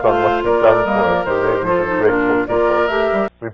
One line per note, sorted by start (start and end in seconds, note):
0.00 0.43 A3
0.00 0.84 F4
0.00 0.44 C5
0.00 0.41 F5
0.43 0.63 A#3
0.43 1.66 A#4
0.43 0.85 D5
0.66 0.84 A3
0.84 1.05 G3
0.84 1.25 A#3
0.84 1.03 D#5
1.03 1.25 F3
1.03 1.23 D5
1.25 1.62 D#3
1.25 1.66 G4
1.25 2.03 C5
1.62 2.03 F3
1.62 1.86 F4
1.62 2.06 A4
1.86 2.06 D#4
2.03 2.47 A#2
2.03 2.48 D4
2.03 2.46 F4
2.03 2.44 A#4
2.46 2.88 A#3
2.46 2.88 F4
2.46 3.28 A#4
2.46 2.87 D5
2.87 3.09 A3
2.87 3.28 G4
2.87 3.28 E5
3.12 3.28 G3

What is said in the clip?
on what you've done for us, and may we be grateful people. We